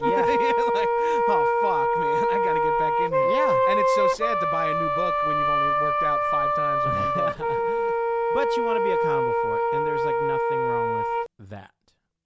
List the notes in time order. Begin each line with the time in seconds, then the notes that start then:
0.00 A#4
3.10 C5
4.19 D5
7.39 A#4